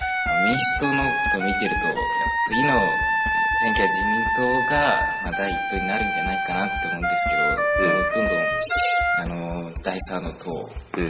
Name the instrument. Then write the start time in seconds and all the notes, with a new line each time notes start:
trumpet
0.00 F#5
0.27 F5
0.52 F#5
0.82 G#5
1.39 F#5
1.65 G#5
1.95 A#5
2.51 A5
5.31 G5
7.01 F5
7.57 D5
8.10 D#5
8.69 F5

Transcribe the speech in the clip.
まあ民主党のことを見てると、やっぱ次の選挙は自民党が、まあ、第一党になるんじゃないかなって思うんですけど、そのどんどん、あの、第三の党、うん。